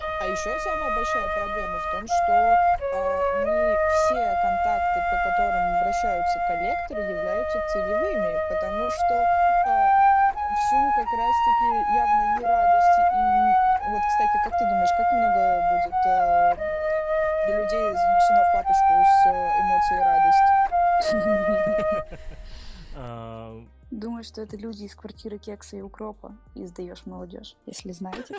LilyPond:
\new Staff \with { instrumentName = "flute" } { \time 4/4 \tempo 4 = 87 dis''2. f''4 | cis''4 dis''4 f''2~ | f''2 dis''2~ | dis''4 f''4 g''4 gis''4 |
ais''4 gis''4 f''4 fis''4 | gis''4 f''2 fis''8 f''8 | dis''2 f''4 g''4 | gis''4 g''4 f''8 dis''4. | }